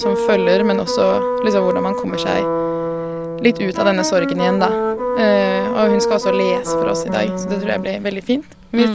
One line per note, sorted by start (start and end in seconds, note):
0.00 0.83 A#3
0.84 2.07 B3
2.07 3.72 E3
3.73 3.94 E4
3.95 4.15 D#4
4.15 4.35 C#4
4.37 4.57 B3
4.57 4.96 A3
4.96 5.79 B3
5.80 6.20 A#3
6.20 6.61 B3
6.64 7.05 E3
7.06 7.88 F#3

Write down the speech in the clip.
som følger, men også liksom, hvordan man kommer seg litt ut av denne sorgen igjen, da. Eh, og hun skal også lese for oss i dag, så det tror jeg blir veldig fint. Vi Mm.